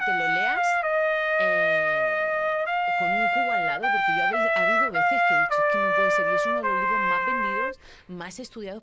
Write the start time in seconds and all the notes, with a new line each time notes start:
0.00 F#5
0.56 F5
0.83 D#5
2.66 F5
3.82 G5
4.32 E5
4.93 F5
5.50 D5
6.63 C5